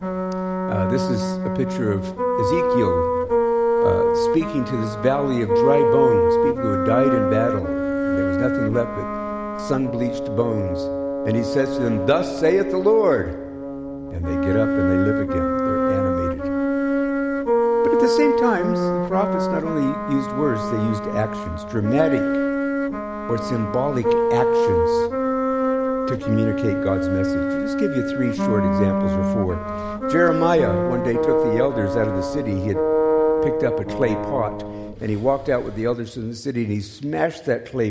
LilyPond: \new Staff \with { instrumentName = "bassoon" } { \time 4/4 \tempo 4 = 55 fis2 b4 ais4 | gis4 ais4 c'4 cis'4 | gis4 cis2.~ | cis4 cis'4 c'4 cis'4 |
ais4 f8 fis8 gis2 | cis'4 gis4 ais4 c'4 | cis'2 g4 gis8 c'8 | f8 dis8 cis4 dis4 gis,4 | }